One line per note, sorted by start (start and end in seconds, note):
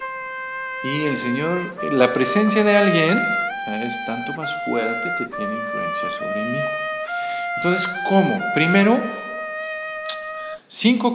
0.00 1.76 C5
1.76 2.64 D5
2.64 3.08 D#5
3.08 3.49 F5
3.49 4.38 G5
4.41 5.29 F5
5.31 6.18 D5
6.18 7.06 D#5
7.06 7.94 F5
7.94 8.38 G5
8.39 8.81 F5
8.81 10.58 D#5